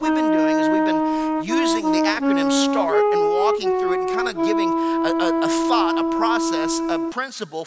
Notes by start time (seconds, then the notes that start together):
0.01 D#4
1.45 E4
1.80 D#4
2.16 C#4
2.88 G#4
3.58 F#4
4.30 E4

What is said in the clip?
we've been doing is we've been using the acronym START and walking through it and kind of giving a, a, a thought, a process, a principle